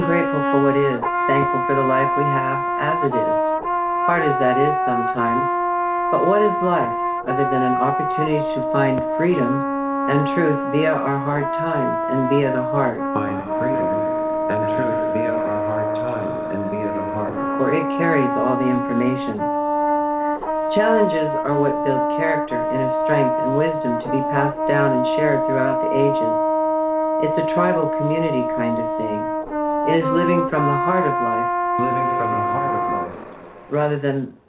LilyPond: \new Staff \with { instrumentName = "trombone" } { \time 4/4 \tempo 4 = 58 cis'4 f'2 dis'8 f'8 | fis'4 f'2 fis'4 | dis'4 cis'2 e'4 | dis'8 cis'8 dis'2.~ |
dis'8. cis'2 d'4 dis'16~ | dis'8. d'4 dis'4. d'8 dis'16~ | dis'1~ | dis'8 d'8 c'8 f'2~ f'8 | }